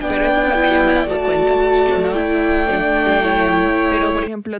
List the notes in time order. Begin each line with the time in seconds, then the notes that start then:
0.00 B3 D4 D5 G5
0.54 E4
1.04 A3 F#4 A5
2.13 E4 G5
2.70 D4
3.22 E4 C#5